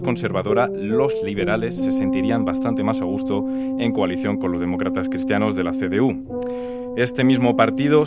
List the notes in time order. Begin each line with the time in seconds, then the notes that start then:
0.00 F3
0.46 G3
0.89 A3
1.37 F3
1.75 C4
6.29 B3
7.18 C4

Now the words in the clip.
conservadora, los liberales se sentirían bastante más a gusto en coalición con los demócratas cristianos de la CDU. Este mismo partido